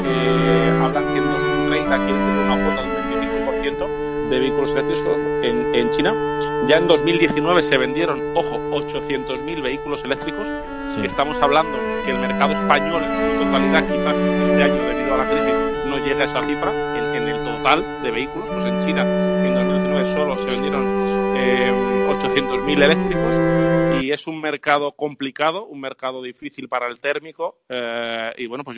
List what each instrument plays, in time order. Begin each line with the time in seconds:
0.00 cello E3, viola C#4, violin G4 E5
0.92 cello D3, viola D4, violin F#4 F#5
1.84 cello G3, violin B4 E5
2.79 cello A3, viola C#4, violin A4
3.69 cello D3, viola D4, violin F#5
10.17 cello D4
10.66 cello C#4
11.07 cello B3, violin B4
11.57 cello A3
12.03 cello G3, violin E5
12.93 cello A3, viola C#4, violin A4
13.40 cello G3
13.86 cello F#3, viola D4, violin D5
14.79 cello A3, violin E5
15.27 viola C#4
15.72 cello D3, viola D4, violin F#5
18.47 cello F#3, violin D5
20.31 cello G3, violin G4 B4
22.66 cello F#3
23.10 cello E3, viola E4, violin C5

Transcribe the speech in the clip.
Eh, hablan que en 2030 quieren tener una cuota de un 25% de vehículos eléctricos en, en, China. Ya en 2019 se vendieron, ojo, 800.000 vehículos eléctricos. Estamos hablando que el mercado español en su totalidad, quizás este año, debido a la crisis, no llega a esa cifra en, el total de vehículos. Pues en China, en 2019 solo se vendieron eh, 800.000 eléctricos y es un mercado complicado, un mercado difícil para el térmico eh, y bueno, pues